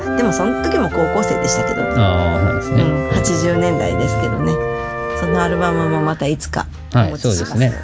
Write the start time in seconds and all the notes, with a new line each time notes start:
0.00 C4 G4 E5 G5
0.90 F3 A4 C5 F5
1.76 B3 G4 D5
2.64 C4 C5 E5
3.07 A#3
3.50 A3 F4 F5
4.37 A#3 A#4 D5
5.23 A3 G4
5.68 G3